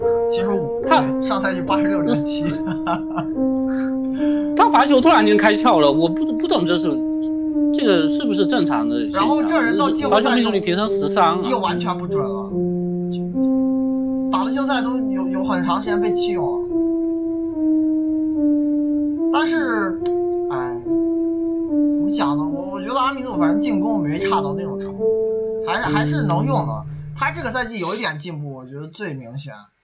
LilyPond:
\new Staff \with { instrumentName = "tuba" } { \time 4/4 \tempo 4 = 72 ais4 c'4 d'4 dis'4 | c'4 d'4 dis'2~ | dis'4 d'2 dis'4 | gis4 g4 f8 g8 f4 |
c'2. f'4 | e'4 dis'4 d'4 e'4 | f'4 e'4 d'4 cis'4 | d'4 g4 a4 d4 | }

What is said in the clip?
七十五。他上赛季八十六点七。他罚球突然间开窍了，我不不懂这是这个是不是正常的？然后这人到季后赛命中率提升十三，又完全不准了。打的季后赛都有有很长时间被弃用了，但是，哎，怎么讲呢？我我觉得阿米诺反正进攻没差到那种程度，还是还是能用的。他这个赛季有一点进步，我觉得最明显，